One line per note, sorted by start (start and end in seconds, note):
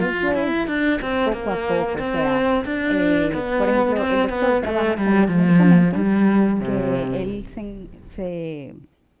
0.00 0.33 F4
0.34 0.67 E4
0.67 1.00 D4
1.01 1.32 C4
1.32 1.98 A#3
1.98 2.64 C4
2.65 3.31 D4
3.33 3.96 B3
3.96 4.29 C4
4.29 4.62 B3
4.65 4.97 A3
4.97 5.27 G3
5.27 5.93 F3
5.94 6.59 G3
6.59 7.25 C3